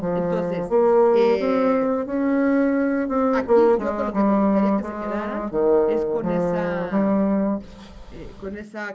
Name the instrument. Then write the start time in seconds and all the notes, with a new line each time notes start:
bassoon
0.00 F3
0.69 A#3
1.39 C4
2.06 C#4
3.08 C4
3.47 A#3
3.77 G#3
4.12 G3
4.81 G#3
5.50 D#3
6.22 F3
6.90 G3